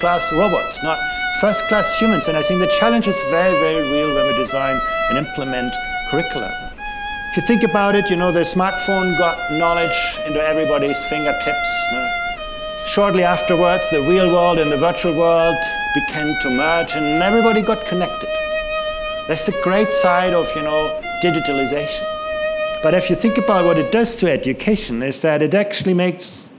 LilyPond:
\new Staff \with { instrumentName = "violin" } { \time 4/4 \tempo 4 = 80 e''4 fis''4 e''4 d''4 | cis''4 d''4 e''4 fis''4~ | fis''4 gis''2~ gis''8 fis''8~ | fis''8 f''4 dis''4 f''4.~ |
f''8 dis''2.~ dis''8~ | dis''8 gis''4 fis''4 f''4 dis''8~ | dis''2 cis''4 dis''4 | f''4 dis''2 cis''4 | }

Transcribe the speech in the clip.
class robots, not first class humans. And I think the challenge is very, very real when we design and implement curricula. If you think about it, you know, the smartphone got knowledge into everybody's fingertips. Shortly afterwards, the real world and the virtual world began to merge, and everybody got connected. That's the great side of you know digitalization. But if you think about what it does to education, is that it actually makes